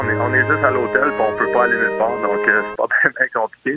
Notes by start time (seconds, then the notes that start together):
0.00 G#2 D#4 G#4 C5
0.68 G#3
1.02 C#5
1.34 G3 A#4 D#5
2.04 G#3 G#4 C5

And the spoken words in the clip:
On est, on est juste à l'hôtel, puis on peut pas aller nulle part, donc euh, c'est pas bien, compliqué.